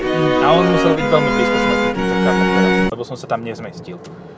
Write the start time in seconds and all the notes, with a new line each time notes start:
0.00 B3 D#4 F#4 D#5
0.50 A#3 C#4
0.97 G#3 B3 B4 F5
1.94 F#3 C#4 A#4 F#5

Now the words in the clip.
A on musel byť veľmi blízko smrtitným zrkadlom teraz, lebo som sa tam nezmestil.